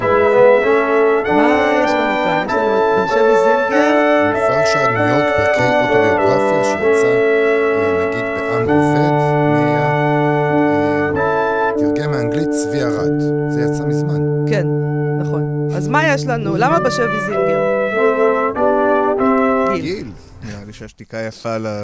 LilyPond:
<<
  \new Staff \with { instrumentName = "trumpet" } { \time 4/4 \tempo 4 = 97 e''2 fis''4 g''4 | a''2 fis''4 e''4 | fis''2 e''2~ | e''2 fis''2~ |
fis''2 a''4 fis''4~ | fis''1~ | fis''2. d''4 | e''2 d''4 e''4 | }
  \new Staff \with { instrumentName = "horn" } { \time 4/4 b'4 a'2 b'4 | a'4 cis''4 d''4 e''4 | d''4. cis''8 b'4 a'4~ | a'1~ |
a'1~ | a'1~ | a'1 | b'4 a'4 g'2 | }
  \new Staff \with { instrumentName = "trombone" } { \time 4/4 e'8 b8 cis'4 d'2 | e'4 a'2.~ | a'4 d'2 cis'4~ | cis'2 d'2~ |
d'2 e'4 d'4~ | d'1~ | d'1~ | d'4 c'4 d'4 c'4 | }
  \new Staff \with { instrumentName = "tuba" } { \time 4/4 gis4 a4 d'8 cis'8 b4 | cis'4 a4 d'4 cis'4 | d'8 cis'8 b8 a8 g4 a4~ | a2 d2~ |
d4 d'4 cis'4 d'4~ | d'4 d2.~ | d2~ d8 e8 fis4 | g4 a4 b4 c'4 | }
>>